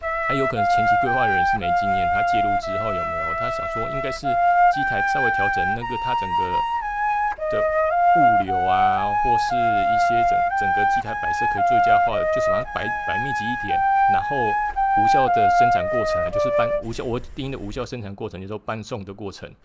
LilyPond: \new Staff \with { instrumentName = "flute" } { \time 4/4 \tempo 4 = 114 e''4 f''4 g''4 f''4~ | f''4 e''2. | f''4 g''2 ais''4~ | ais''4 gis''4 dis''4 f''4 |
fis''4 gis''4 f''2 | g''4 gis''4 f''4 dis''4 | gis''2 g''4 gis''4 | g''4 f''4 dis''4 d''4 | }